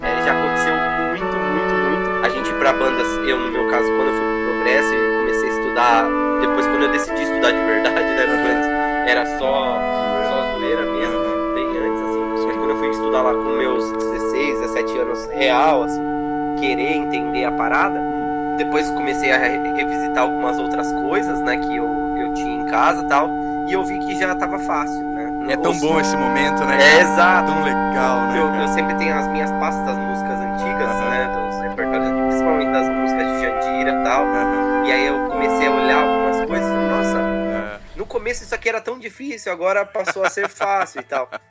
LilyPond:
<<
  \new Staff \with { instrumentName = "flute" } { \time 4/4 \tempo 4 = 51 e''4 d''2 cis''4~ | cis''4 d''4 e''4 fis''4 | e''4 d''4 cis''2~ | cis''4 fis''2.~ |
fis''1~ | fis''2 g''2~ | g''2. e''4~ | e''8 f''8 g''4 f''4 e''4 | }
  \new Staff \with { instrumentName = "oboe" } { \time 4/4 gis'4 a'4 b'4 a'4~ | a'4. gis'8 a'2 | b'2 a'2~ | a'1~ |
a'1~ | a'2 ais'2~ | ais'2 b'4 g'4~ | g'2 c''4 b'4 | }
  \new Staff \with { instrumentName = "clarinet" } { \time 4/4 b4 fis'4 e'2~ | e'4 d'4 e'4 d'4 | b4 e'2.~ | e'4 d'2.~ |
d'1~ | d'1~ | d'2. c'4~ | c'4 d'4 c'4 e'4 | }
  \new Staff \with { instrumentName = "bassoon" } { \time 4/4 e4 fis4 gis4 a4~ | a4 b4 cis'4 d'4 | gis2 a2~ | a4 d2.~ |
d1~ | d2 g2~ | g2. c4 | c'4 b4 a4 g4 | }
>>